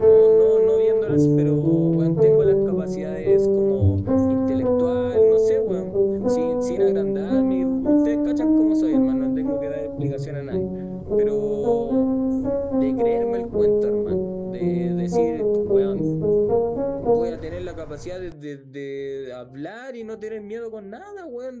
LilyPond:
\new Staff \with { instrumentName = "tuba" } { \time 4/4 \tempo 4 = 111 a2 d4 e4 | a8 g8 fis4 g4 g,8 c'8~ | c'8 b4 a4 fis8 g8 b8~ | b8 g4 c'4 d'4 dis'8~ |
dis'8 c'4 cis'4 cis4 fis8~ | fis8 gis4 ais8 c'4 cis'8 c'8 | ais4 gis4 fis4 f4 | ais8 gis8 g8 dis8 gis8 ais8 cis'8 ais8 | }